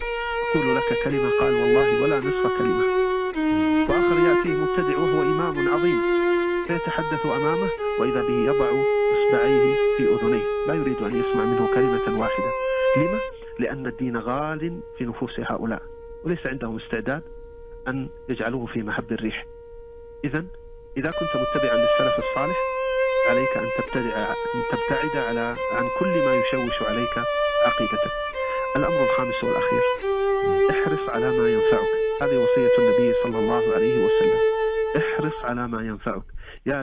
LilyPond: \new Staff \with { instrumentName = "violin" } { \time 4/4 \tempo 4 = 54 ais'4 gis'4 fis'4 dis'8 f'8 | fis'4 f'4 ais'4 gis'4~ | gis'2 g'4 c''4 | ais'1~ |
ais'2. d''4 | c''4. ais'4. c''4 | d''4. c''4 b'8 g'4 | a'4 b'4 a'2 | }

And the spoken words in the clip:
أقول لك كلمة. قال والله ولا نصف كلمة. وآخر يأتيه مبتدع وهو إمام عظيم فيتحدث أمامه وإذا به يضع إصبعيه في أذنيه. لا يريد أن يسمع منه كلمة واحدة. لما؟ لأن الدين غال في نفوس هؤلاء. وليس عندهم استعداد أن يجعلوه في محب الريح. إذا إذا كنت متبعا للسلف الصالح عليك أن تبتدع أن تبتعد على عن كل ما يشوش عليك عقيدتك. الأمر الخامس والأخير نعم. احرص على ما ينفعك. هذه وصية النبي صلى الله عليه وسلم. احرص على ما ينفعك. يا